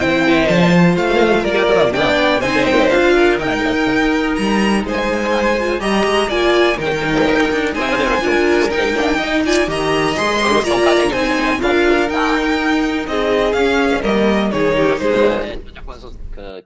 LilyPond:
<<
  \new Staff \with { instrumentName = "violin" } { \time 4/4 \tempo 4 = 124 g''4 a''4 f''4 d''4 | g''4 gis''8 g''8 f''4 g''4~ | g''4 ais''4 gis''2 | ais''4 gis''4 g''2 |
gis''2 g''4. gis''8 | ais''4 c'''4 ais''4 gis''4 | f''4 g''2 dis''4 | f''4 dis''4 cis''4 c''4 | }
  \new Staff \with { instrumentName = "violin" } { \time 4/4 c''2. ais'4 | d''4 c''4. ais'4.~ | ais'2 c''2 | dis''4 d''4 ais'2 |
c''4 ais'2 dis''8 d''8 | dis''2 d''4 c''4 | ais'2. gis'4~ | gis'4 ais'4 gis'8 g'8 gis'4 | }
  \new Staff \with { instrumentName = "viola" } { \time 4/4 e'4 f'2. | d'4 dis'4 f'4 dis'4~ | dis'2.~ dis'8 f'8 | g'4 f'4 dis'2~ |
dis'4 f'4 dis'8 d'8 dis'8 f'8 | g'4 gis'8 g'8 f'4 dis'4 | f'4 dis'2. | cis'4 ais4 dis'2 | }
  \new Staff \with { instrumentName = "cello" } { \time 4/4 c'4 f4 a4 ais4 | b4 c'4 d'4 dis'4~ | dis'4 g4 gis2 | g8 gis8 ais4 dis4 dis'8 d'8 |
c'4 d'4 dis'2 | dis4 gis4 ais4 c'4 | d'4 dis'2 c'4 | cis'4 g4 dis4 gis4 | }
>>